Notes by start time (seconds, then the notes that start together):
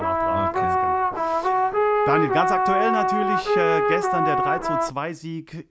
0.00 E4
0.54 F#4
1.16 E4
1.43 F#4
1.72 G#4
2.29 F#4
3.45 G#4
4.02 F#4
4.61 E4